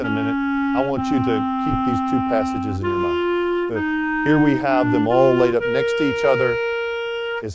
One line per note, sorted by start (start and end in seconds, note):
0.00 0.92 C#4
0.94 2.78 C4
2.81 3.72 F4
3.72 4.64 D#4
4.65 5.08 D4
5.08 5.54 F4
5.58 7.43 A#4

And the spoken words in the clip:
in a minute. I want you to keep these two passages in your mind. Here we have them all laid up next to each other, is